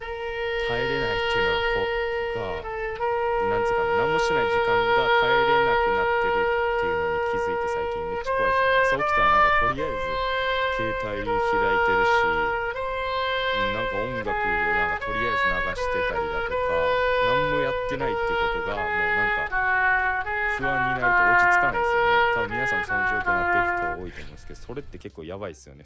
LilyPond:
\new Staff \with { instrumentName = "oboe" } { \time 4/4 \tempo 4 = 80 ais'2.~ ais'8 a'8 | ais'1~ | ais'2. c''4 | d''4 c''2 ais'4~ |
ais'4 c''2 gis'4 | cis''4 b'8 ais'8 b'2 | ais'4 gis'4 fis'4 gis'8 fis'8 | f'4 ais'4 gis'8 fis'8 f'4 | }